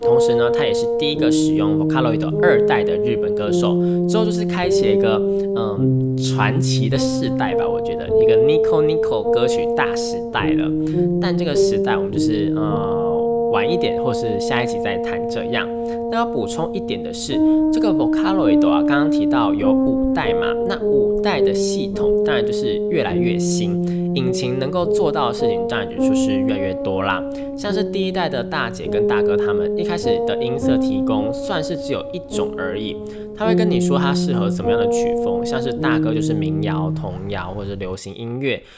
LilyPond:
\new Staff \with { instrumentName = "tuba" } { \time 4/4 \tempo 4 = 52 ais4 dis4 gis4 f4 | g4 c4 c'8 ais8 a4 | ais4 dis8 f8 g8 dis8 ais4~ | ais2. dis'4 |
d'4 c'8 ais8 gis8 g8 gis4 | f4 fis8 gis8 ais8 c'8 cis'4 | fis4 gis4 ais8 c'8 cis'4 | gis4 f4 ais4 dis4 | }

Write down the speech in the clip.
同时呢，他也是第一个使用 Vocaloid 二代的日本歌手。之后就是开启了一个嗯传奇的世代吧，我觉得一个 Nico Nico 歌曲大时代了。但这个时代，我们就是呃晚一点，或是下一集再谈这样。那要补充一点的是。这个 Vocaloid 啊，刚刚提到有五代嘛，那五代的系统当然就是越来越新，引擎能够做到的事情当然就是越来越多啦。像是第一代的大姐跟大哥他们一开始的音色提供算是只有一种而已，他会跟你说他适合什么样的曲风，像是大哥就是民谣、童谣或者流行音乐。